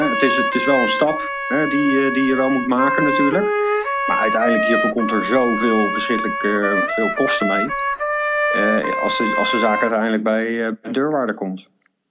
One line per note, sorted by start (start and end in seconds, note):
0.00 0.51 C#5
0.51 1.06 C5
1.07 2.72 C#5
2.77 3.31 C5
3.31 3.84 G#4
3.84 4.39 C#5
4.39 4.94 D#5
4.98 6.61 C#5
6.61 6.87 D5
6.87 7.15 E5
7.15 7.39 D5
7.39 7.67 E5
7.68 7.96 C#5
7.99 8.81 D5
8.82 9.91 C5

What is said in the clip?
Het, is, het is wel een stap hè, die, uh, die je wel moet maken natuurlijk. Maar uiteindelijk hiervoor komt er zoveel verschrikkelijk veel kosten mee. als, de, als de zaak uiteindelijk bij een deurwaarder komt.